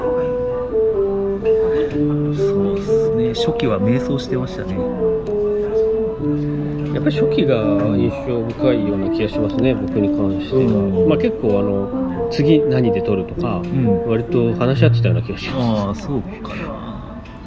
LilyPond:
\new Staff \with { instrumentName = "tuba" } { \time 4/4 \tempo 4 = 126 b4. a8 g4 a4 | d4 g4 a4 ais4 | b4 fis4 b8 a8 gis4 | a4 d2 a4 |
d'4 cis'4 d'4 e'8 d'8 | c'4 d'4 g4 a4 | b4 c'8 ais8 a4 ais4 | f4 ais4 f4 ais,4 | }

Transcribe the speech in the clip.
そうですね。初期は迷走してましたね。やっぱり初期が印象深いような気がしますね、僕に関しては、うん。まあ結構あの次何で撮るとか、うん。割と話し合ってたような気がしまああそうか